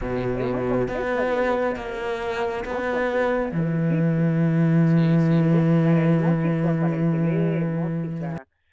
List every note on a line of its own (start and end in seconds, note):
0.01 0.88 B2
0.88 1.76 B3
1.76 2.64 A#3
2.65 3.52 B3
3.52 8.37 E3